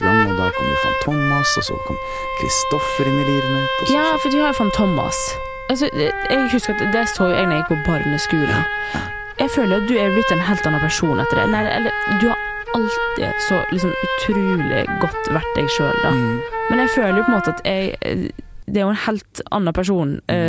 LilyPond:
\new Staff \with { instrumentName = "oboe" } { \time 4/4 \tempo 4 = 109 a'8 ais'8 c''4 d''4 c''4~ | c''1~ | c''2. g'4 | gis'4 f'4 gis'2~ |
gis'4 ais'4 c''4 gis'4 | ais'4 gis'2 ais'4 | gis'4 c''4 ais'8 gis'8 g'8 a'8 | ais'2 a'4 f'4 | }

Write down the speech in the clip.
gang, og da kom jo van Thomas, og så kom Kristoffer inn i livet mitt. Ja, for du har jo van Thomas. Altså, jeg husker at det så jeg når jeg gikk på barneskolen. ja. Jeg føler at du er blitt en helt annen person etter det. Nei, eller, du har alltid så liksom utrolig godt vært deg sjøl, da. Mm. Men jeg føler jo på en måte at jeg Det er jo en helt annen person, mm.